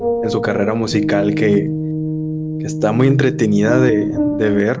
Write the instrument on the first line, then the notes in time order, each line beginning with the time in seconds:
tuba
0.00 A#3
0.88 D#3
3.65 D#4
4.14 D4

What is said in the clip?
en su carrera musical que, que está muy entretenida de, de ver.